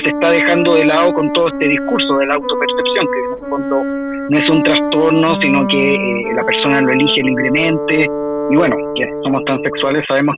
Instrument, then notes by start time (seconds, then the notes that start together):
bassoon
0.00 D4
1.45 C#4
2.40 B3
3.40 C#4
4.31 D4
5.26 G3
6.22 A3
7.19 D3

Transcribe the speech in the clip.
se está dejando de lado con todo este discurso de la autopercepción, que en el fondo no es un trastorno, sino que eh, la persona lo elige libremente. Y bueno, que somos transexuales sabemos